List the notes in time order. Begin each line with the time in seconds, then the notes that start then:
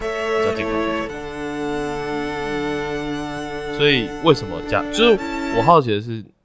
0.00 A3 A4 C#5 E5
0.54 E4 A4 C#5
1.08 D3 D4 F#5
4.66 D4
4.93 G5
5.16 C#4 E4 A5